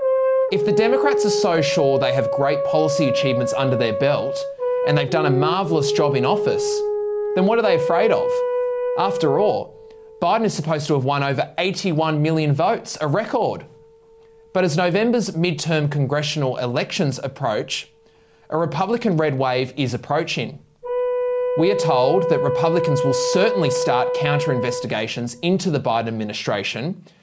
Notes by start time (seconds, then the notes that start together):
0.00 C5
0.49 G#4
1.54 C#5
4.58 B4
5.08 F#4
5.63 G#4
7.61 B4
9.65 A4
20.83 B4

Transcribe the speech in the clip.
If the Democrats are so sure they have great policy achievements under their belt and they've done a marvellous job in office, then what are they afraid of? After all, Biden is supposed to have won over 81 million votes, a record. But as November's midterm congressional elections approach, a Republican red wave is approaching. We are told that Republicans will certainly start counter investigations into the Biden administration